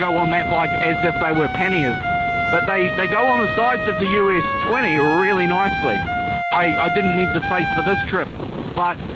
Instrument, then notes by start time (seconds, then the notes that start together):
trumpet
0.00 F5
1.34 F#5
2.02 F5
2.67 D#5
4.04 C#5
4.71 G#5
5.37 G5
6.06 F5
7.41 G5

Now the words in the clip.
go on that bike as if they were panniers. But they, they go on the sides of the US 20 really nicely. I, I didn't need the space for this trip, but